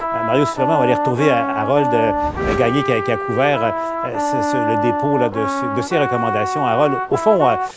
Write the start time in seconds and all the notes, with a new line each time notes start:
0.00 E4
0.56 D4
1.16 C#4
1.74 D4
2.36 G4
3.52 E4
4.12 D4
5.34 C#4
5.90 F#4
7.13 E4
7.40 F#4